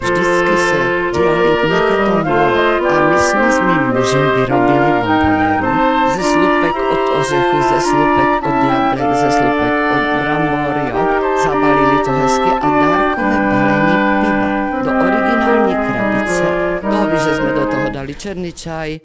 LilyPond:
<<
  \new Staff \with { instrumentName = "flute" } { \time 4/4 \tempo 4 = 107 c''2 d''4 dis''4 | f''8 dis''8 d''4 c''4 dis''4 | f''4 g''4 a''4 ais''4~ | ais''4 a''4 ais''4 a''8 g''8 |
f''4 fis''2~ fis''8 g''8 | a''8 ais''4 a''4. g''4~ | g''2~ g''8 dis''4.~ | dis''4 d''4 dis''4 c''4 | }
  \new Staff \with { instrumentName = "oboe" } { \time 4/4 a'2 ais'2 | c''4 g'2 c''4 | ais'2 c''4 d''4 | c''2 d''4 e''4 |
d''2.~ d''8 ais'8 | c''8 d''4 e''4 d''4 b'8~ | b'2~ b'8 g'4. | gis'2 ais'4. gis'8 | }
  \new Staff \with { instrumentName = "clarinet" } { \time 4/4 f'2. g'4 | f'2 dis'4 g'4 | f'4 dis'2 f'4 | g'4 f'2 e'4 |
a'2.~ a'8 g'8~ | g'2~ g'8 fis'4 d'8~ | d'2~ d'8 c'4.~ | c'8 dis'8 f'4 dis'2 | }
  \new Staff \with { instrumentName = "bassoon" } { \time 4/4 f2 ais4 a8 g8 | a4 b4 c'2 | d'4 dis'4 c'4 d'4 | e'4 f'8 e'8 d'4 cis'4 |
d'2.~ d'8 dis'8~ | dis'8 d'4 c'4 d'4 g8~ | g2~ g16 c'4~ c'16 ais8 | gis8 g8 f4 g8 dis8 gis4 | }
>>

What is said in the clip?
vždycky se dělali nějaká tombola. A my jsme s mým mužem vyrobili bomboněru ze slupek od ořechu, ze slupek od jablek, ze slupek od brambor, jo. Zabalili to hezky a dárkové balení piva do originální krabice. To víš, že jsme do toho dali černý čaj,